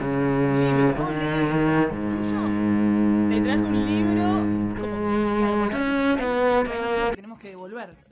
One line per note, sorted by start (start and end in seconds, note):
0.00 0.95 C#3
0.96 1.90 D#3
1.90 4.76 G#2
4.76 5.71 G#3
5.71 6.18 C#4
6.18 6.65 B3
6.65 7.13 A#3